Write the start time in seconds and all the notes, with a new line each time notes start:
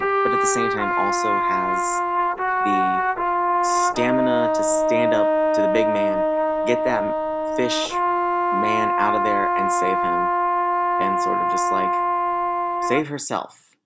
0.00 G4
0.79 F4
2.37 F#4
3.17 F4
3.94 D#4
7.89 F4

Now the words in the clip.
but at the same time also has the stamina to stand up to the big man, get that fish man out of there and save him, and sort of just like save herself.